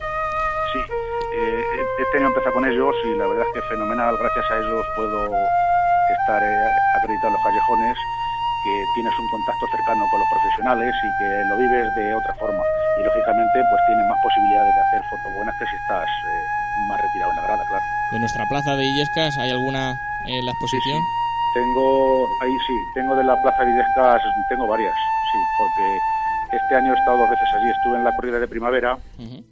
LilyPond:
\new Staff \with { instrumentName = "flute" } { \time 4/4 \tempo 4 = 68 dis''4 ais'4 c''4 ais'4 | dis''2 f''4 g''4 | a''4 ais''2 a''4 | g''2 dis''4 f''4 |
g''4 gis''2.~ | gis''2. ais''4~ | ais''2 g''2 | a''2 g''2 | }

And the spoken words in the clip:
Sí, eh, este año empezó con ellos y la verdad es que fenomenal. Gracias a ellos puedo estar eh, acreditado en los callejones, que tienes un contacto cercano con los profesionales y que lo vives de otra forma. Y lógicamente, pues tienes más posibilidades de hacer fotos buenas que si estás eh, más retirado en la grada, claro. De nuestra plaza de Illescas, ¿hay alguna en la exposición? Sí, sí. Tengo, ahí sí, tengo de la Plaza de Illescas, tengo varias, sí, porque este año he estado dos veces allí. Estuve en la corrida de primavera uh -huh.